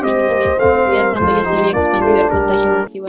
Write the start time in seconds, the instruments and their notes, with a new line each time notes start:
0.00 tuba C4, trombone G4, horn C5, trumpet D#5
0.28 tuba A#3
0.58 tuba A3, trombone C4, trumpet F5
0.86 tuba G3, horn A#4
1.15 tuba F3, trombone F4, horn A4, trumpet C5
1.44 trombone D#4, horn G4
1.72 tuba A#3, trombone D4, horn F4, trumpet D5
2.01 tuba A3, trumpet C5
2.30 tuba G3, horn G4, trumpet A#4